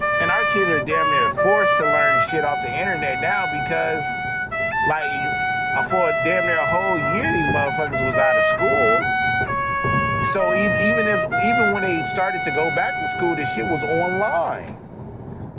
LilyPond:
\new Staff \with { instrumentName = "trumpet" } { \time 4/4 \tempo 4 = 133 d''2 cis''4 d''4 | e''4 fis''2.~ | fis''2 e''8 a''8 fis''4~ | fis''4 e''2. |
gis''4 fis''8 e''8 dis''4 e''4 | fis''4 cis''2 dis''4~ | dis''4 f''4 fis''2~ | fis''1 | }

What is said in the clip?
and our kids are damn near forced to learn shit off the internet now because, like, for damn near a whole year, these motherfuckers was out of school. So even even if even when they started to go back to school, the shit was online.